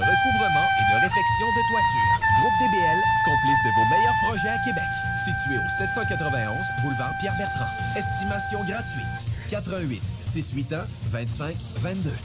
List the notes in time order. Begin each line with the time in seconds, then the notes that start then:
0.00 G5
1.10 A#5
2.20 A5
4.33 G5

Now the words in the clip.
recouvrement et de réfection de toiture. Groupe DBL DBL, complice de vos meilleurs projets à Québec. Situé au 791 boulevard Pierre-Bertrand. Estimation gratuite. 88 681 25 22.